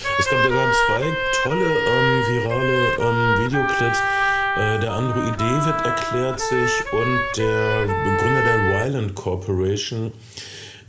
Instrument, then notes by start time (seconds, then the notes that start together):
oboe
0.03 C#5
0.25 C5
0.49 A#4
1.01 C5
1.49 A#4
2.49 C5
2.99 A#4
3.51 G4
4.87 D#4
5.37 E4
6.38 A4
6.85 C#5
7.38 B4
7.87 A4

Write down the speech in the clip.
es gab sogar zwei tolle ähm, virale ähm, Videoclips. Äh, der Android David erklärt sich und der Begründer der Wyland Corporation.